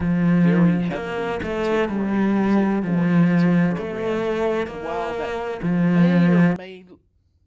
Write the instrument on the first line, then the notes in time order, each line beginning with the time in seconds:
cello
0.00 F3
0.93 A#3
1.43 A3
1.88 G3
2.82 F3
3.78 A3
4.66 A#3
5.62 F3